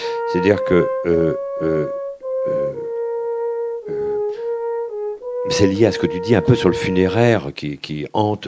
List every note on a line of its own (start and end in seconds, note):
0.00 0.52 A#4
0.52 1.07 C5
1.09 2.18 C#5
2.21 2.73 C5
2.73 3.82 A#4
3.82 4.34 G#4
4.34 4.88 A#4
4.88 5.16 G#4
5.21 5.73 B4
5.73 7.37 A#4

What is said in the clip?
c'est dire que euh, euh, euh, euh, c'est lié à ce que tu dis un peu sur le funéraire qui, qui hante